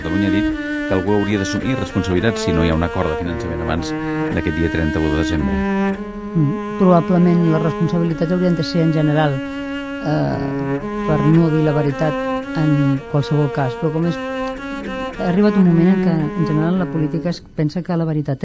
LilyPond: \new Staff \with { instrumentName = "cello" } { \time 4/4 \tempo 4 = 111 dis'4 d'4 dis'8 d'8 c'8 ais8 | a4 ais4 ais,4 dis4 | dis'2 g4 gis4~ | gis2. cis'4~ |
cis'2. cis4 | gis4 ais4 c'4 cis'4 | ais2 c'4 cis'8 c'8 | ais8 gis8 fis4 gis4 cis4 | }